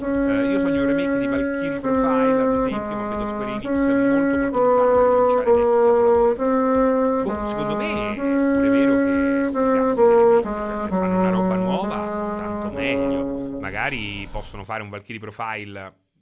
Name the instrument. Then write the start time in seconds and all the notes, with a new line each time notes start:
bassoon
0.00 C#4
1.82 C4
2.70 G#3
3.62 C#4
4.52 B3
5.44 A#3
6.37 C4
7.26 G#3
8.15 C#4
9.53 C4
9.95 A#3
10.43 G#3
10.90 F#3
11.80 G#3
12.71 C#3